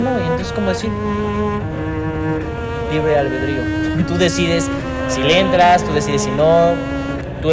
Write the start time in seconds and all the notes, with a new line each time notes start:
0.00 B3
0.40 A#3
0.81 G#3
1.61 D#3
2.41 A#3
3.18 D#4
4.01 C#4
4.81 C4
5.60 G#3
6.40 C#4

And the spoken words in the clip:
no. Y entonces, como decir, libre albedrío. Tú decides si le entras, tú decides si no, tú